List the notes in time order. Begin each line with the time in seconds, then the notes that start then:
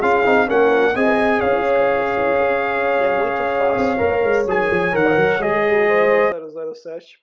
0.00 C#4 F4 G#4 F5
0.24 C4 D#4
0.47 A#3 C#4 A#4 F#5
0.95 C4 G#4 D#5 G#5
1.39 C#4 C#5 F5
3.77 C4
3.97 A#3 A#4
4.23 G#3
4.45 F#3 G#4 G#5
4.71 F3
4.92 D#3 A#4 F#5
5.16 F#3
5.38 G#3 G#4 D#5
5.87 C5